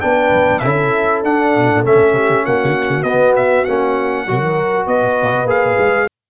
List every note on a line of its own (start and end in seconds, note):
0.00 0.63 B3
0.00 0.61 D4
0.00 0.62 B4
0.00 0.59 G5
0.59 1.22 C#4
0.59 1.24 E4
0.59 2.13 A4
0.59 1.20 E5
1.22 1.83 D4
1.22 1.84 F#5
1.83 2.45 A3
1.83 3.04 C#4
1.83 2.45 E5
2.14 2.44 G4
2.44 3.03 A#3
2.44 4.26 F#4
2.44 3.02 F#5
3.02 3.63 B3
3.02 3.67 B3
3.02 3.33 D#5
3.35 3.64 E5
3.64 4.26 A#3
3.64 4.27 C#4
3.64 4.85 F#5
4.26 4.86 F#3
4.26 5.47 F#4
4.26 4.86 A#4
4.86 5.45 B3
4.86 6.07 B4
4.86 5.47 D#5
5.45 5.75 A#3
5.45 6.07 G#4
5.45 6.07 F5
5.78 6.07 G#3